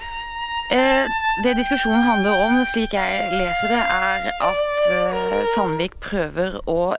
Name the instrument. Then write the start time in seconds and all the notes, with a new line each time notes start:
violin
0.00 A#5
0.76 A5
1.45 G5
2.95 F5
4.40 D5
5.12 A#4